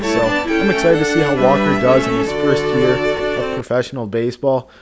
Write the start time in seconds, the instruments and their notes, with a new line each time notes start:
0.00 cello A3, viola E4, violin C#5 A5
0.23 cello B3, viola D4, violin D5
0.44 cello C#4, viola E4, violin A4 G5
0.68 cello A3, viola C#4
0.91 cello D4, viola D4, violin F#5
1.34 cello G3, violin B4 E5
1.81 cello A3, viola C#4, violin A4
2.25 cello D3, viola F#4, violin D5
3.19 cello D4
3.40 cello C4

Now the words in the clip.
So I'm excited to see how Walker does in his first year of professional baseball.